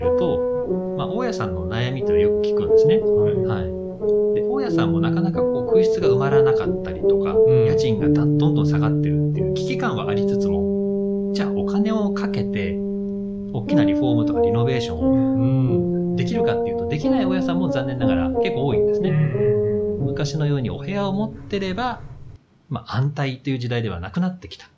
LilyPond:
\new Staff \with { instrumentName = "tuba" } { \time 4/4 \tempo 4 = 90 b4 fis2 gis4 | a8 gis8 fis4 gis4 e4 | b8 a8 g8 a8 fis8 g8 a4 | d2 fis4 g4~ |
g1~ | g8 d'4 ais4 c'4 f8~ | f8 ais4 c'4 cis'8 c'8 ais8 | gis8 fis8 gis4 cis2 | }